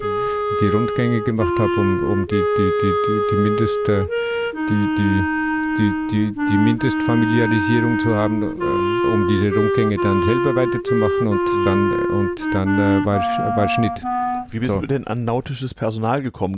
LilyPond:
\new Staff \with { instrumentName = "clarinet" } { \time 4/4 \tempo 4 = 133 gis'2. f'4~ | f'4 gis'2.~ | gis'4 ais'4 dis'2~ | dis'2 d'4 dis'4~ |
dis'2. f'4~ | f'4 g'4 f'2 | g'4 f'2~ f'8 dis'8 | d'4 ais2 b4 | }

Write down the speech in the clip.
mhm. die Rundgänge gemacht habe, um, um die, die, die, die, die Mindest, äh, die, die, die, die, die Mindestfamiliarisierung zu haben, äh, mhm. um diese Rundgänge dann selber weiterzumachen und mhm. dann, und dann äh, war, war Schnitt. Wie bist so. du denn an nautisches Personal gekommen?